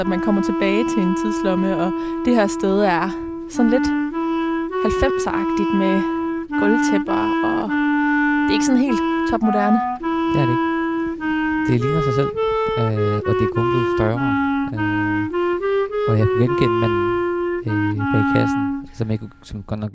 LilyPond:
\new Staff \with { instrumentName = "clarinet" } { \time 4/4 \tempo 4 = 102 e'1~ | e'2 d'4 e'4 | fis'4 e'2 d'4 | e'4 d'2 e'4 |
b4 e'2 dis'4 | gis'4 a'4 gis'8 fis'8 f'4 | cis'4 dis'4 f'8 g'8 gis'8 fis'8 | f'2 dis'8 cis'4. | }